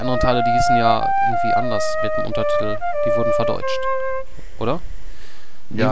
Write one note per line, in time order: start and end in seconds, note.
0.00 0.31 D#5
0.31 0.96 F5
0.99 1.32 G5
1.32 1.62 F5
1.62 2.26 D#5
2.30 2.61 D5
2.61 2.77 D#5
2.80 2.92 F5
2.92 3.57 D5
3.60 4.26 C5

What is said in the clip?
anderen Teile, die hießen ja irgendwie anders mit dem Untertitel. Die wurden verdeutscht. Oder? Ja,